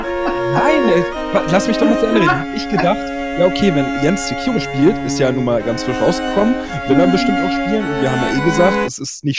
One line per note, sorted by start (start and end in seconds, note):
0.00 1.11 A#3
0.00 1.15 F4
0.00 1.69 A#4
0.00 1.12 C#5
1.12 2.25 C4
1.12 2.23 D#4
1.12 2.23 D#5
1.69 7.79 G#4
2.23 5.56 C#4
2.23 4.47 C#4
2.23 5.58 F5
4.48 5.59 C#3
5.58 6.68 C4
5.58 6.68 D#4
5.58 6.68 F#5
6.68 8.88 C#4
6.68 7.79 C#4
6.68 7.79 F5
7.79 8.34 A3
7.79 8.35 A4
7.79 8.88 F#5
8.35 8.88 G#3
8.35 8.88 B4